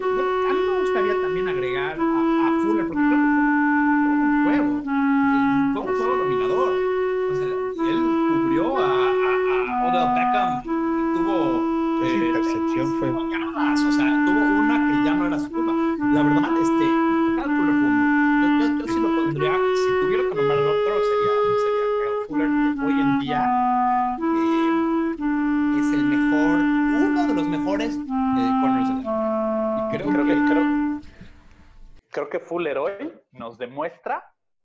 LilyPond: \new Staff \with { instrumentName = "clarinet" } { \time 4/4 \tempo 4 = 62 fis'2 e'4 d'4~ | d'4 cis'4 fis'2 | e'4 fis'4 b4 e'4~ | e'2 d'2 |
e'8 d'8 e'4 d'4. e'8 | fis'4 gis'2 d'8 cis'8 | b4 e'4 d'2~ | d'4 c'4 a4 d'4 | }